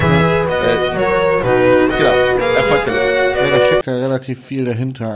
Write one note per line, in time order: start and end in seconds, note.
0.00 0.47 E3
0.00 0.47 G#4
0.00 0.95 B4
0.00 0.46 E5
0.47 0.94 B3
0.47 1.42 F#4
0.47 0.96 D#5
0.94 1.42 F#3
0.94 1.43 A#4
0.94 1.43 C#5
1.42 1.90 B2
1.42 1.89 D#4
1.42 1.90 F#4
1.42 1.89 B4
1.89 2.38 B3
1.89 2.37 F#4
1.89 2.86 B4
1.89 2.37 D#5
2.38 2.62 A#3
2.38 2.88 G#4
2.38 2.87 F5
2.63 2.85 G#3
2.85 3.32 A#3
2.85 3.81 F#4
2.85 3.35 C#5
2.85 3.34 F#5
3.32 3.79 B3
3.32 3.81 B4
3.32 3.81 D5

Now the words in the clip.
ja. Weil, genau, Erfolgserlebnis. Ja, da steckt ja relativ viel dahinter.